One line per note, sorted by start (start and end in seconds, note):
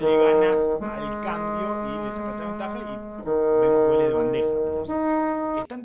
0.00 0.79 D#3
0.79 3.22 G#3
3.24 4.86 D#3
4.86 5.65 D#4